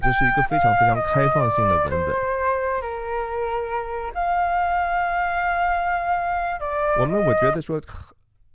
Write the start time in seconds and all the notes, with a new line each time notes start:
0.01 G5
0.49 F5
0.94 D#5
1.41 D5
1.89 C5
2.81 A#4
4.14 F5
6.60 D5
7.08 D#5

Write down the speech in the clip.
这是一个非常非常开放性的文本。我们我觉得说，很